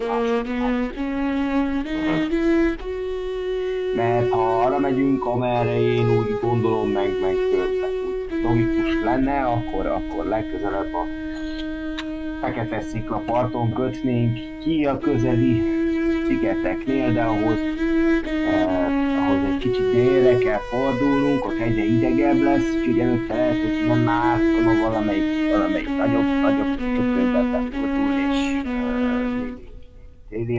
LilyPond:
\new Staff \with { instrumentName = "viola" } { \time 4/4 \tempo 4 = 65 ais8 b8 cis'4 dis'8 e'8 fis'4~ | fis'2 gis'4 fis'4~ | fis'4 e'4 dis'2~ | dis'1~ |
dis'16 e'2 dis'4 e'8 dis'16~ | dis'16 cis'4 fis'4 b'4 e'8.~ | e'4~ e'16 dis'4 e'8. dis'4 | cis'4 b4 cis'4 b4 | }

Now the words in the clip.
más úgy menni. Aha. Mert ha arra megyünk, amerre én úgy gondolom, meg, meg, meg úgy logikus lenne, akkor, akkor legközelebb a fekete szikla parton kötnénk ki a közeli szigeteknél, de ahhoz eh, ahhoz egy kicsit délre kell fordulnunk, ott egyre hidegebb lesz, úgyhogy előtte lehet, hogy nem ártana valamelyik, valamelyik nagyobb, nagyobb kikötőbe befordulni, és uh, némi, némi téli